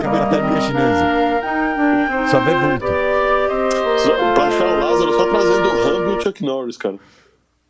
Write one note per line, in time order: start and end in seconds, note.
0.00 0.71 G3
0.00 0.37 A#3
0.00 2.10 A#4
0.00 0.69 D#5
0.38 0.70 C4
0.70 1.40 A#3
0.70 1.39 D4
0.70 1.41 F5
1.41 1.75 D#4
1.41 1.76 D#4
1.41 2.79 G5
1.75 2.09 D4
1.75 2.07 D4
2.07 2.76 C4
2.07 2.79 C5
2.13 2.45 D#4
2.45 2.80 F4
2.79 3.48 B3
2.79 4.17 G4
2.79 3.48 D5
3.48 3.83 C4
3.48 4.86 C5
3.48 4.17 D#5
3.83 4.18 A#3
4.17 4.86 A3
4.17 6.24 F4
4.17 4.49 F5
4.49 4.83 D#5
4.86 6.24 A#3
4.86 6.24 A#4
4.86 6.24 D5